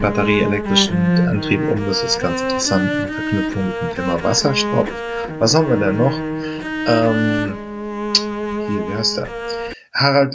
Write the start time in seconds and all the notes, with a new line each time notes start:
0.00 G#3
0.64 G3
0.90 F3
1.34 D#3
1.77 A#3
2.21 C4
2.65 D4
3.08 D#4
3.52 A#3
3.96 C4
4.19 A#3
4.41 G#3
4.89 A#3
5.28 D#3
6.61 D#4
7.05 D4
7.48 G#3
9.26 A#3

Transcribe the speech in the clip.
batterieelektrischen Antrieb um. Das ist ganz interessant in Verknüpfung mit dem Thema Wasserstoff. Was haben wir denn noch? Ähm, hier, wie heißt er? Harald